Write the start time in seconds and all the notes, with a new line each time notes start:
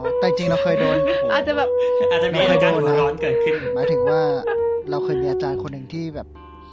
0.00 B4
0.40 C#5
1.50 B4
2.33 C#5
2.72 A4
3.18 A#4
3.62 B4
4.42 A#4
4.84 F#4